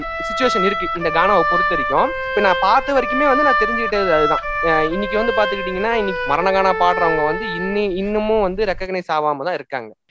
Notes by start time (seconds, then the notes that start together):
0.00 E5
1.00 D5
1.95 C5
2.94 D5
3.93 E5
4.41 D5
4.90 C5
5.89 B4
6.39 A4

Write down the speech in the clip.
சுச்சுவேஷன் இருக்கு இந்த கானாவை பொறுத்த வரைக்கும். இப்ப நான் பார்த்த வரைக்குமே வந்து நான் தெரிஞ்சுக்கிட்டது அதுதான். இன்னைக்கு வந்து பாத்துக்கிட்டீங்கன்னா இன்னைக்கு மரண கானா பாடுறவங்க வந்து இன்னி இன்னமும் வந்து ரெக்கக்னைஸ் ஆகாம தான் இருக்காங்க.